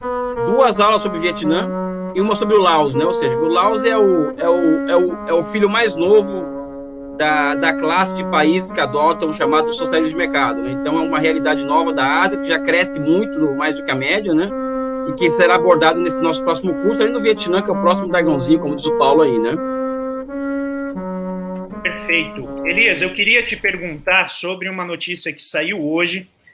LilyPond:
\new Staff \with { instrumentName = "bassoon" } { \time 4/4 \tempo 4 = 83 b8 ais8 gis4 fis4 gis4 | ais4 c'4 cis'4 gis4 | cis2 cis'4 fis4 | gis4 ais8 c'8 cis'2~ |
cis'1 | c'4 ais4 c'4 cis'4 | gis8 g8 f4 ais4 c'4 | cis'4 fis4 gis4 cis4 | }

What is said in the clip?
duas aulas sobre Vietnã e uma sobre o Laos, né? Ou seja, o Laos é o, é o, é o, é o filho mais novo da, da classe de países que adotam o chamado socialismo de mercado. Né? Então, é uma realidade nova da Ásia, que já cresce muito mais do que a média, né? e que será abordado nesse nosso próximo curso, além do Vietnã, que é o próximo dragãozinho, como diz o Paulo aí, né? Perfeito. Elias, eu queria te perguntar sobre uma notícia que saiu hoje,